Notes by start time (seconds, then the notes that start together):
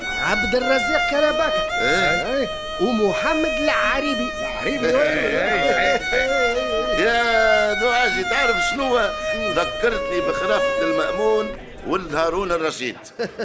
0.00 F#5
0.60 F5
1.13 D#5
1.69 F5
2.24 D#5
5.44 F5
6.00 F#5
6.28 F5
6.54 D#5
7.12 F5
7.68 F#5
8.22 F5
8.78 D#5
9.90 C#5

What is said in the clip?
عبد الرزاق كرباكة. إيه. ومحمد العريبي العريبي يا دعاجي تعرف شنو ذكرتني بخرافة المأمون ولد هارون الرشيد